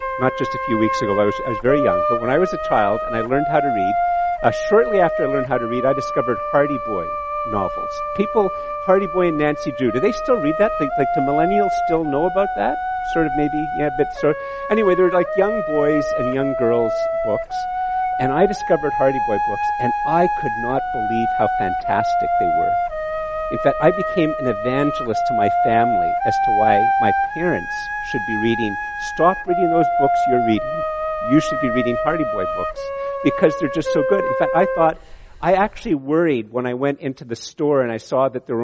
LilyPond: \new Staff \with { instrumentName = "flute" } { \time 4/4 \tempo 4 = 55 c''4. d''8 dis''4 f''4 | dis''4 d''2.~ | d''4 dis''4 f''4 fis''4~ | fis''4 cis''4 dis''4 e''4 |
fis''4 gis''2 fis''4 | f''4 dis''2 f''4 | g''4 gis''2 f''4 | dis''2 cis''4 c''4 | }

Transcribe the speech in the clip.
not just a few weeks ago, I was, I was very young, but when I was a child and I learned how to read, uh, shortly after I learned how to read, I discovered Hardy Boy novels. People, Hardy Boy and Nancy Drew, do they still read that? Like, like do millennials still know about that? Sort of maybe, yeah, but so, anyway, they were like young boys and young girls books. And I discovered Hardy Boy books and I could not believe how fantastic they were. In fact, I became an evangelist to my family as to why my parents should be reading, stop reading those books you're reading. You should be reading Hardy Boy books because they're just so good. In fact, I thought, I actually worried when I went into the store and I saw that there were